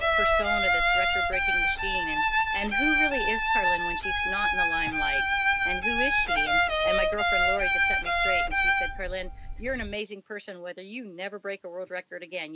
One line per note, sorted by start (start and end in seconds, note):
0.00 0.44 E5
0.44 1.32 F5
1.32 1.76 G5
1.78 2.67 A5
2.70 3.10 G5
3.10 4.00 A5
4.03 4.92 G#5
4.92 5.81 G5
5.82 6.26 G#5
6.27 6.36 F5
6.36 6.47 G5
6.47 6.68 F5
6.68 7.13 D#5
7.18 7.58 F5
7.58 8.03 G5
8.05 8.50 F5
8.50 8.95 G5